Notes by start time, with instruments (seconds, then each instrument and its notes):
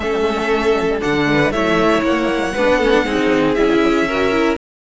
0.00 cello A3, viola C#4, violin A4 E5
0.99 cello D3, viola D4, violin F#5
1.31 violin B4
1.50 cello A3, viola E4, violin C#5 E5
2.01 cello A#3, violin F#5
2.54 cello B3, viola D4, violin B4
2.78 viola C#4, violin A4
2.92 viola D4
3.05 cello C4, viola D#4, violin G#4
3.53 cello C#4, viola E4, violin E5
4.07 viola F#4, violin A#4
4.32 viola E4